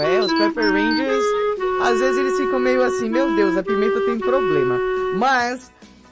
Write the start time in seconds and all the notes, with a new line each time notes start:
0.01 F#4
0.26 E4
0.54 D#4
1.05 G#4
1.57 F#4
3.09 E4
3.65 G4
4.19 F#4